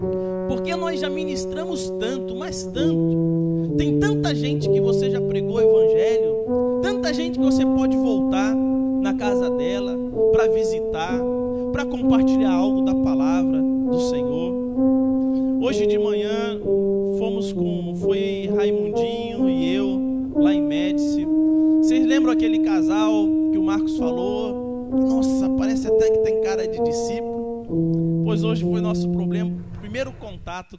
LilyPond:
\new Staff \with { instrumentName = "tuba" } { \time 4/4 \tempo 4 = 65 fis2. e4 | d4 g4 a4 b4 | c'2 b4 a4 | b4 c'2 b4 |
c'4 gis4 g4 f8 g8 | gis8 ais8 c'4 d'4 dis'4~ | dis'2 b4 c'4 | a4 ais4 e4 f4 | }